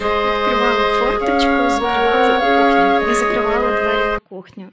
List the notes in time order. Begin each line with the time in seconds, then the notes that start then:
0.00 G#3 G#4 C5 D#5
1.20 C#4 C#5 F5
1.79 A#3 A#4 F#5
2.10 C4
2.39 C#4 G#4 F5
2.99 G#3 D#5
3.60 C5